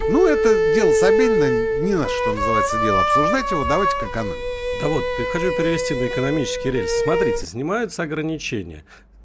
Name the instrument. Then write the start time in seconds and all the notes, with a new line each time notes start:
viola
0.00 A4
2.02 B4
2.36 C#5
2.68 D5
3.37 C#5
4.03 B4
6.73 A#4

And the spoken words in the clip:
Ну, это дело Собянина, не наше, что называется, дело обсуждать его, давайте к экономике. Да вот, хочу перевести на экономические рельсы. Смотрите, снимаются ограничения.